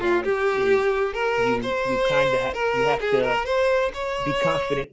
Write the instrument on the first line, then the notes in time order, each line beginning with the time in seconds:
violin
0.00 F4
0.24 G4
1.13 A#4
1.62 C5
2.53 A#4
3.00 G#4
3.23 A#4
3.45 C5
3.94 C#5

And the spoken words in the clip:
now, is you you kind of ha- you have to be confident